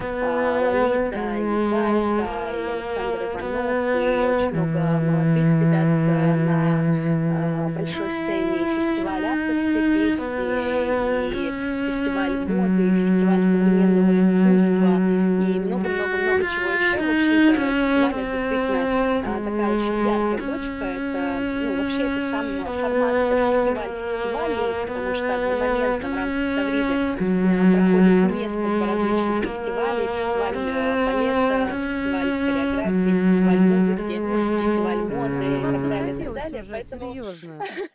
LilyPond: \new Staff \with { instrumentName = "cello" } { \time 4/4 \tempo 4 = 53 b4 gis4 ais4 b4 | e2. e'4 | dis'4 b4 cis'4 fis4~ | fis2 fis'8 f'8 dis'8 cis'8 |
c'4 gis4 cis'2 | b4 ais4 b4 cis'4 | fis4 gis4 ais4 c'4 | cis'4 fis4 gis4 cis4 | }